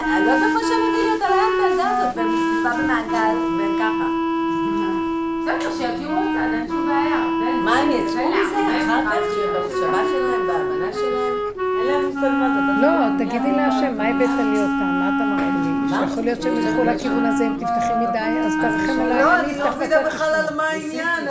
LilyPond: \new Staff \with { instrumentName = "clarinet" } { \time 4/4 \tempo 4 = 99 dis'4 e'4 fis'4 b8 e'8~ | e'8 dis'8 e'2.~ | e'2 dis'4 e'4~ | e'2 dis'4 gis'4 |
fis'2 gis'4 fis'4 | cis'2 c'4 cis'4~ | cis'2. dis'4 | cis'4 ais4 dis'2 | }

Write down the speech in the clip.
אני לא יודעת איפה שהם הביא לי אותה לים, את הילדה הזאת, והם מסביבה במעגל, והם ככה. בסדר, שיכירו אותה, אין שום בעיה. מה, הם זה יצאו מזה אחר כך, במחשבה שלה. שלהם, בהבנה שלהם? אין להם מושג מה זה. לא, תגידי להשם, מה. הבאת לי אותה? מה אתה מראה לי? שיכול להיות שהם ילכו לכיוון הזה, אם תפתחי מדי, אז תרחם עליי. לא, אני לא מבינה בכלל. על מה העניין.